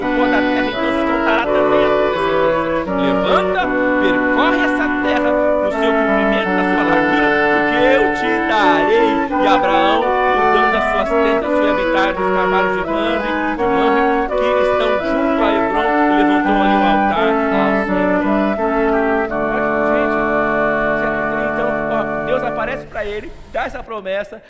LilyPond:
<<
  \new Staff \with { instrumentName = "flute" } { \time 4/4 \tempo 4 = 84 fis''4 e''4 d''4 cis''4 | d''4 b'2 d''4 | e''4 fis''2. | a''4 g''4 fis''4 e''4 |
d''8 cis''4. e''8 gis''8 fis''4 | d''4 e''4 fis''4 g''4 | e''4 d''8 e''4. d''4~ | d''1 | }
  \new Staff \with { instrumentName = "oboe" } { \time 4/4 b'4. ais'8 b'2 | ais'4 fis'2. | a'1~ | a'4 b'8 cis''8 d''4. cis''8 |
b'4 ais'4 b'4 cis''4 | b'4. a'4. b'4 | a'4. b'8 a'8 g'8 fis'4~ | fis'1 | }
  \new Staff \with { instrumentName = "clarinet" } { \time 4/4 d'4 e'4 fis'4 g'8 e'8 | cis'8 fis'8 d'2. | cis'4 d'2~ d'8 e'8 | fis'8 e'8 d'8 e'8 fis'4 b8 cis'8 |
d'8 e'8 fis'4 e'8 dis'8 cis'4 | fis'4 e'4 d'2 | cis'4 d'4 cis'4 a4~ | a1 | }
  \new Staff \with { instrumentName = "bassoon" } { \time 4/4 b,4 cis4 d4 e4 | fis4 b,2 b4 | a8 g8 fis8 e8 d2 | d'8 cis'8 b4. a8 gis8 ais8 |
b4 fis4 gis4 ais4 | b4 cis'4 d'4 g4 | a8 g8 fis8 g8 a4 d4~ | d1 | }
>>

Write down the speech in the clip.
o pó da terra, então se contará também a tua descendência. Levanta, percorre essa terra no seu comprimento, na sua largura, porque eu te darei. E Abraão, mudando as suas tendas, foi habitar nos carvalhos de Manre, de Manre, que estão junto a Hebron, e levantou ali um altar ao Senhor. Gente, então, então, ó, Deus aparece para ele, dá essa promessa,